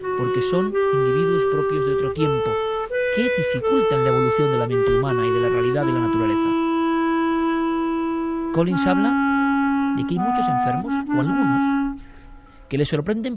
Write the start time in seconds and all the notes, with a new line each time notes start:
0.00 F#4
0.71 G4
2.16 A4
2.89 B4
3.60 A4
4.69 G4
5.05 F#4
5.78 E4
8.67 C#4
10.13 B3
10.83 C#4
11.06 D4
11.22 C#4